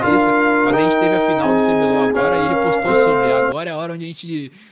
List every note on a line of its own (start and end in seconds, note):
0.00 0.73 D4
0.00 0.71 F4
0.00 1.43 A#4
0.00 0.73 F5
0.72 2.13 D#4
0.72 1.42 D#4
0.72 1.41 G5
1.41 2.13 C4
1.41 2.49 G#4
1.41 2.12 G#5
2.13 2.83 C#4
2.13 2.86 C#4
2.13 3.52 F5
2.52 2.84 A#4
2.84 3.52 A3
2.84 3.52 C4
2.84 3.52 C5